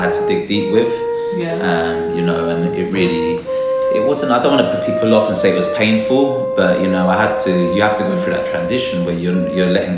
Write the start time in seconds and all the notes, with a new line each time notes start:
0.00 G#4
0.53 A#4
1.48 G#4
2.93 A#4
3.44 C5
4.16 D5
4.42 D#5
5.35 D5
5.87 C5
9.30 C#5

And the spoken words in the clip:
had to dig deep with. Yeah. um, you know, and it really, it wasn't. I don't want to put people off and say it was painful, but you know, I had to. You have to go through that transition where you're you're letting